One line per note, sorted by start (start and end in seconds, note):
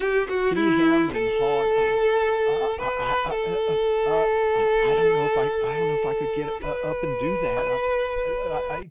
0.00 0.27 G4
0.28 0.55 F#4
0.55 1.10 E4
1.13 2.78 A4
2.78 3.30 B4
3.30 6.60 A4
6.61 8.81 B4